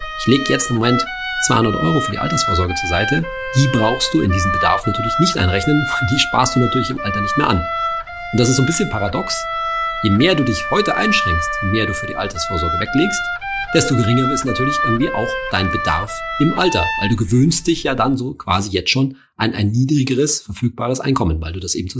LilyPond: \new Staff \with { instrumentName = "oboe" } { \time 4/4 \tempo 4 = 112 dis''4. e''8 fis''4 dis''4 | e''4 g''4 c''2 | d''4 e''4 f''2 | e''4 d''4 e''4 f''4~ |
f''4 e''2 d''4~ | d''2. e''4 | f''4 g''8 f''8 e''4 d''4 | c''4 d''4 e''4 a''4 | }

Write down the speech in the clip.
ich lege jetzt im Moment 200 Euro für die Altersvorsorge zur Seite. Die brauchst du in diesen Bedarf natürlich nicht einrechnen, weil die sparst du natürlich im Alter nicht mehr an. Und das ist so ein bisschen paradox. Je mehr du dich heute einschränkst, je mehr du für die Altersvorsorge weglegst, desto geringer ist natürlich irgendwie auch dein Bedarf im Alter, weil du gewöhnst dich ja dann so quasi jetzt schon an ein niedrigeres verfügbares Einkommen, weil du das eben zur